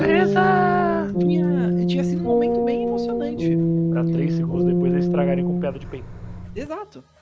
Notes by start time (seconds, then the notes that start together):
0.00 G3
1.13 F3
2.24 A#3
3.37 E3
4.52 F3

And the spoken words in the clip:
Beleza! Tinha, tinha sido um momento bem emocionante. Pra três segundos depois eles estragarem com pedra de peito. Exato.